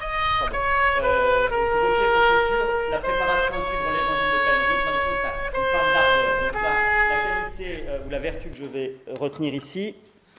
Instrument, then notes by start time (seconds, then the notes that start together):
oboe
0.00 D#5
0.52 C#5
1.02 B4
1.50 A#4
3.03 C5
3.51 C#5
5.52 C5
6.53 G#4